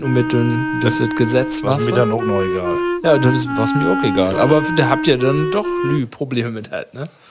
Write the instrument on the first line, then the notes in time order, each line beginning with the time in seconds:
clarinet
0.00 D#4
1.73 G#4
2.16 F#4
2.61 F4
3.00 D#4
3.43 C#4
4.29 D#4
5.16 F#4
5.59 F4